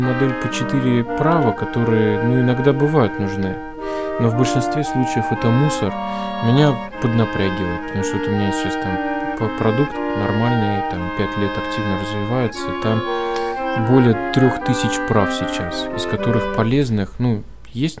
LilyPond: <<
  \new Staff \with { instrumentName = "flute" } { \time 4/4 \tempo 4 = 115 dis''2 f''4 g''4~ | g''2.~ g''16 dis''8.~ | dis''16 f''4 g''4 gis''4 ais''8.~ | ais''4~ ais''16 gis''2~ gis''8. |
g''2 gis''2 | g''4 gis''2.~ | gis''4 g''2 f''4 | g''4 dis''2 d''4 | }
  \new Staff \with { instrumentName = "oboe" } { \time 4/4 g'8 gis'8 ais'2.~ | ais'1~ | ais'2~ ais'16 c''4 cis''8.~ | cis''4~ cis''16 c''4.~ c''16 ais'4~ |
ais'2 c''4 ais'4~ | ais'4 c''2. | cis''2 c''8 ais'8 gis'4 | g'2~ g'8 a'8 b'4 | }
  \new Staff \with { instrumentName = "clarinet" } { \time 4/4 dis'2 d'4 dis'4~ | dis'2.~ dis'16 g'8.~ | g'16 f'4 dis'2 ais8.~ | ais4~ ais16 dis'2 d'8. |
dis'2. f'4 | dis'1 | f'2 e'4 f'8 dis'8 | d'4 c'8 d'8 dis'8 f'8 g'4 | }
  \new Staff \with { instrumentName = "bassoon" } { \time 4/4 c'4 g4 ais4 dis4~ | dis2.~ dis16 dis'8.~ | dis'16 d'4 dis'4 c'4 g8.~ | g4~ g16 gis2 ais8. |
dis'4 d'4 c'4 d'4 | dis'4 gis2. | cis'8 c'8 ais4 c'4 cis'8 c'8 | b4 c'4 c4 g4 | }
>>